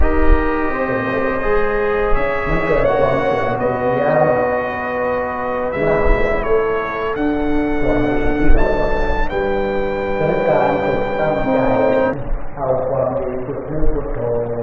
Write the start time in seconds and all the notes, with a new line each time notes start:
0.00 D#4 G4 A#4 D#5
0.69 C4 C5
1.41 G#3 G#4
2.12 C#4 C#5 E5
2.84 A#3 F#4 F#5
3.57 B3 B4 D#5
5.71 G#3 E4 E5
6.43 A3 A4 C#5
7.15 D4 F#5
8.57 F#3 A5
9.28 G3 B4 G5
11.42 C4 D#4 C5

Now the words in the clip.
เป็นโทษมันเกิดความเสื่อมเสียมากกว่าความดีที่เราต้องการฉะนั้นการฝึกตั้งใจเอาความดีฝึกนึกพุทโธ